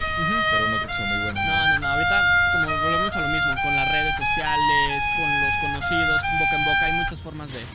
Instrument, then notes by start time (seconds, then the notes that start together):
oboe
0.00 D#5
0.87 F5
1.35 G5
1.81 F5
2.67 D#5
3.11 F5
3.56 G5
4.20 G#5
4.45 A#5
4.89 G#5
5.80 F5
6.22 G5